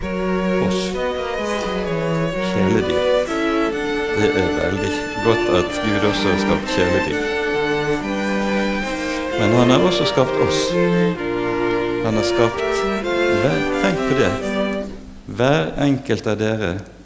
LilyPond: <<
  \new Staff \with { instrumentName = "violin" } { \time 4/4 \tempo 4 = 129 cis''2 dis''2 | cis''2 d''4 e''4 | fis''2~ fis''16 a''4.~ a''16~ | a''16 g''2 a''4 fis''8.~ |
fis''4~ fis''16 g''2~ g''8. | f''8 dis''8 d''4 c''2 | ais'2 d''4 e''4 | f''4 g''8 f''8 e''4 d''4 | }
  \new Staff \with { instrumentName = "violin" } { \time 4/4 ais'2 b'2~ | b'4 ais'4 b'4 a'4~ | a'2.~ a'16 d''8.~ | d''4~ d''16 ais'4 c''4 a'8.~ |
a'4~ a'16 b'4.~ b'16 c''4~ | c''4. ais'4. a'4 | f'2 ais'2 | c''4 g'2. | }
  \new Staff \with { instrumentName = "viola" } { \time 4/4 fis'2. gis'4~ | gis'4 fis'2 e'4 | d'2.~ d'16 f'8.~ | f'16 d'2 dis'4 d'8.~ |
d'2. dis'4 | f'4. g'16 gis'16 g'4 f'8 dis'8 | d'2 f'4 g'4 | f'4 d'4 c'4 b4 | }
  \new Staff \with { instrumentName = "cello" } { \time 4/4 fis2 b8 ais8 gis8 fis8 | e4 fis4 b4 cis'4 | d'1~ | d'16 ais4 g4 c'4 d'8.~ |
d'16 d4 g4.~ g16 c'16 ais8. | a4 ais4 dis4 f4 | ais,2 ais4 a8 g8 | a4 b4 c'4 g4 | }
>>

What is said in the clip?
oss. Kjæledyr. Det er veldig godt at Gud også har skapt kjæledyr. Men han har også skapt oss. Han har skapt tenk på det. Hver enkelt av dere